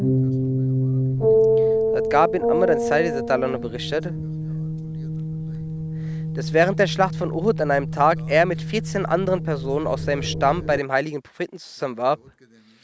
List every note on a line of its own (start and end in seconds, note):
0.00 1.20 C3
1.21 2.39 A3
2.39 3.59 A#3
3.60 10.78 D#3